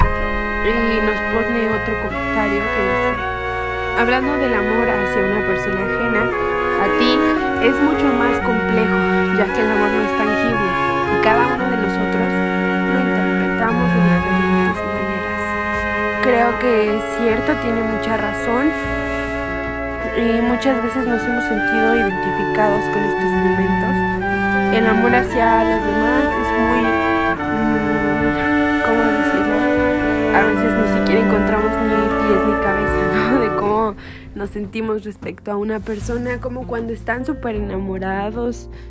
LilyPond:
<<
  \new Staff \with { instrumentName = "trumpet" } { \time 4/4 \tempo 4 = 57 dis''2 e''4 fis''4 | dis''2 cis''4 fis''4~ | fis''4 gis''2 fis''4~ | fis''4 gis''4 dis''2 |
e''1 | fis''8 g''8 a''2 g''4 | a''4. g''8 fis''2~ | fis''4 e''4. d''4. | }
  \new Staff \with { instrumentName = "trumpet" } { \time 4/4 c''2 cis''2 | b'4. ais'8 gis'4 fis'8 gis'8 | ais'4 b'8 cis''16 dis''16 cis''8 gis'8 ais'4~ | ais'4 cis''4 c''2 |
cis''1 | d''1~ | d''4 cis''4 a'2 | b'2 a'2 | }
  \new Staff \with { instrumentName = "cello" } { \time 4/4 gis'2. fis'4~ | fis'2 f'8 dis'8 cis'4 | fis'2 f'4 cis'4~ | cis'4 gis'2.~ |
gis'2. a'4~ | a'8 g'8 fis'2 g'8 fis'8 | e'8 d'8 e'4 d'2~ | d'2 cis'4 fis'4 | }
  \new Staff \with { instrumentName = "cello" } { \time 4/4 gis2 cis'8 b8 ais4 | b4 b,4 b4 ais4 | fis4 cis'4 cis4 fis4~ | fis4 f8 fis8 gis2 |
cis'2. a4 | d'4 d4 fis4 g4 | a2 d4 d'8 cis'8 | b8 a8 g4 a4 d4 | }
>>